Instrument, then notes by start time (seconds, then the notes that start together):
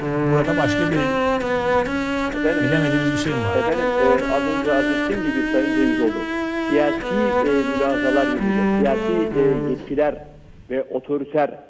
cello
0.00 D3
0.45 D4
0.95 C4
1.41 B3
1.85 C#4
2.32 D4
3.28 A#3
3.72 B3
4.19 C#4
4.65 D4
5.14 D#4
6.07 E4
7.01 B3
7.46 C#4
7.90 D4
8.39 G3
8.86 A3
9.31 D3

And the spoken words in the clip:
burada başka bir Efendim, bilemediğimiz bir şey mi var? Efendim e, az önce arz ettiğim gibi Sayın Cevizoğlu siyasi e, mülazalar yönüyle siyasi e, yetkiler ve otoriter